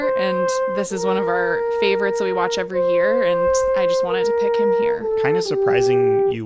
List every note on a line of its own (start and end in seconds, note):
0.00 0.89 C5
0.90 2.72 A#4
2.72 4.08 C5
4.08 4.99 A#4
5.00 5.45 A4
5.45 6.36 G4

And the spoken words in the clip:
And this is one of our favorites that we watch every year. And I just wanted to pick him here. Kind of surprising you